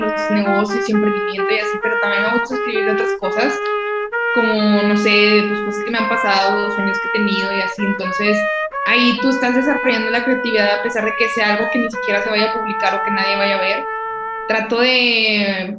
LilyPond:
\new Staff \with { instrumentName = "trumpet" } { \time 4/4 \tempo 4 = 131 dis'4 f'8 g'8 gis'4 g'8 gis'8 | ais'4. gis'8 g'4 gis'4~ | gis'4 ais'4 gis'2~ | gis'4 c''4 ais'2~ |
ais'4 b'8 cis''8 dis''4 cis''4 | b'1 | cis''4 dis''4 b'4 a'4~ | a'1 | }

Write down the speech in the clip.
los negocios y emprendimiento y así, pero también me gusta escribir de otras cosas, como, no sé, pues cosas que me han pasado, sueños que he tenido y así, entonces ahí tú estás desarrollando la creatividad a pesar de que sea algo que ni siquiera se vaya a publicar o que nadie vaya a ver. Trato de